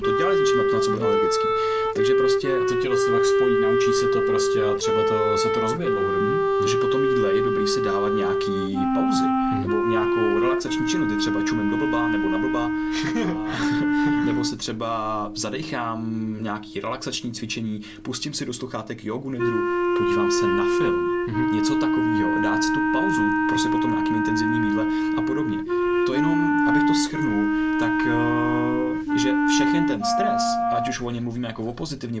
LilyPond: \new Staff \with { instrumentName = "clarinet" } { \time 4/4 \tempo 4 = 62 g'4 a'4 g'8 fis'8 g'4~ | g'4 a'4 g'2~ | g'4 c'4 f'4 dis'4~ | dis'2 d'4 dis'4~ |
dis'1 | f'2 dis'2~ | dis'2~ dis'8 f'8 d'4 | dis'2 d'4 ais4 | }